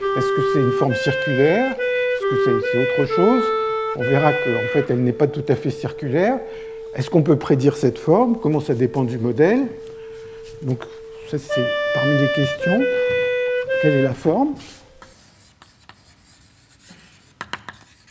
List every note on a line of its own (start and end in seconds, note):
0.00 0.88 G4
0.88 1.76 C5
1.77 2.21 B4
2.21 2.62 G4
2.62 3.06 B4
3.08 3.96 A4
3.99 4.86 B4
4.86 11.47 A4
11.48 12.59 D5
12.60 12.78 C5
12.78 13.67 B4
13.67 14.11 C5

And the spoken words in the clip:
Est-ce que c'est une forme circulaire? Est-ce que c'est autre chose? On verra qu'en fait, elle n'est pas tout à fait circulaire. Est-ce qu'on peut prédire cette forme? Comment ça dépend du modèle? Donc, ça, c'est parmi les questions. Quelle est la forme?